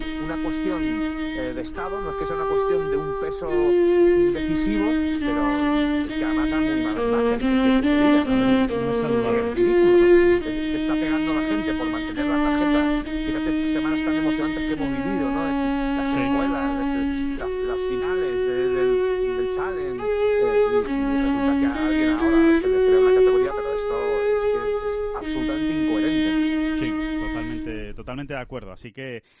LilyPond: \new Staff \with { instrumentName = "viola" } { \time 4/4 \tempo 4 = 69 dis'2 g'2 | f'4 dis'4 d'4 dis'4 | ais8 c'8 d'8 c'8 ais4 f'4 | dis'2 d'4 dis'4~ |
dis'4 cis'2. | fis'2. gis'4 | cis'4 dis'8 e'8 fis'4 gis'4~ | gis'4 dis'2. | }